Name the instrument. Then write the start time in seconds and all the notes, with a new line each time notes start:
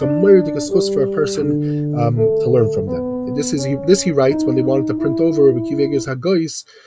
tuba
0.00 D4
0.69 G3
1.40 D3
2.16 A3
2.87 B3
3.56 C#4
4.30 D#4
4.98 E4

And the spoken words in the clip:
a Mayr for a person um, to learn from them. This is he, this he writes when they wanted to print over Rabbi Kivege's Hagois